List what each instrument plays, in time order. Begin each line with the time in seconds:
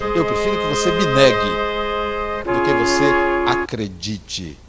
0.00 bassoon G#3, clarinet G#4, oboe C5, flute D#5
2.44 bassoon C#3, clarinet F4, oboe G#4, flute C#5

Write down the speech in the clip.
Eu prefiro que você me negue do que você acredite.